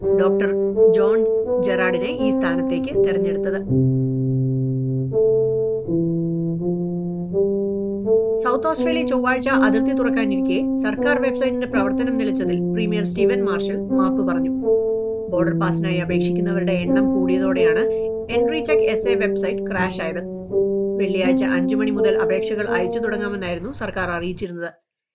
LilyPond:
\new Staff \with { instrumentName = "tuba" } { \time 4/4 \tempo 4 = 82 g4 a4 b4 c'4 | g4 c2 a4 | e4 f4 g4 a4 | b4 c'2 b4 |
c'4 f4 g4 c'4 | a4 e4 f4 c'4 | a4 ais8 a8 g4 fis4 | g4 c'4 a4 ais4 | }